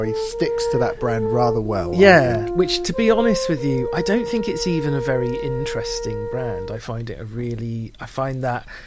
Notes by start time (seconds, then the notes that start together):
0.00 A4
0.30 A#4
0.97 A4
1.63 F4
2.92 C5
3.56 A#4